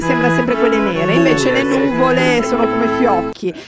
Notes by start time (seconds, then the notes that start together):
0.00 E3 E4 G#4 B4
0.46 A3 C#4 E4 A4
0.69 G#3 B4
0.92 F#3 F#4 A4 C#5
1.20 E3
1.40 D3 B4
1.90 E3 E4 G#4
2.14 D4
2.37 A2 C4 E4 A4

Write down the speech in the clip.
sembra sempre quelle nere, invece Buie, le sì. nuvole sono come fiocchi.